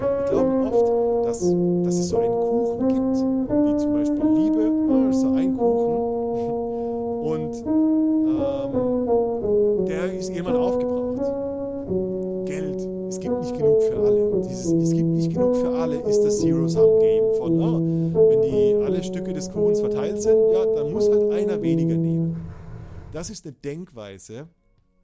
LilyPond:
\new Staff \with { instrumentName = "tuba" } { \time 4/4 \tempo 4 = 86 cis'8 c'8 ais4 f4 ais4 | c'4 d'4 dis'4 c'4 | ais2. dis'4 | cis'8 b8 ais8 gis8 fis4 b4 |
cis'4 fis2 b8 a8 | gis8 fis8 e4 b4 gis8 e8 | a4 e4 a8 gis8 fis4 | gis4 a4 gis4 e4 | }